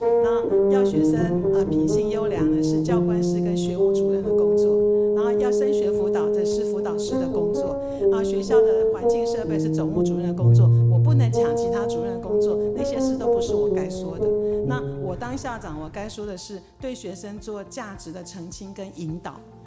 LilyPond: \new Staff \with { instrumentName = "tuba" } { \time 4/4 \tempo 4 = 127 ais4 g4 dis8 f8 g8 dis8 | gis4 dis4 f2 | g4 gis2.~ | gis2. c'8 gis8 |
cis'4 g4 a4 ais4 | dis4 f4 ais,2 | ais2 gis4 cis'8 c'8 | ais8 gis8 fis4 gis4 cis4 | }